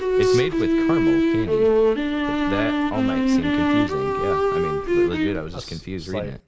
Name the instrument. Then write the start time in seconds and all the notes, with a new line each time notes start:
viola
0.00 F#4
0.52 E4
1.47 A3
1.95 D4
2.92 C4
3.42 D4
3.88 G4
4.87 F4
5.12 D#4